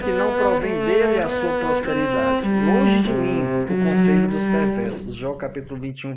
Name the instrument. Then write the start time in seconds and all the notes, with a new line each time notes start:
cello
0.00 B3
0.61 A3
1.22 B3
1.85 C4
2.42 G3
3.06 C3
3.68 F#3
4.29 G3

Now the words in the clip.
que não provém dele a sua prosperidade. Longe de mim o conselho dos perversos. Jó capítulo 21,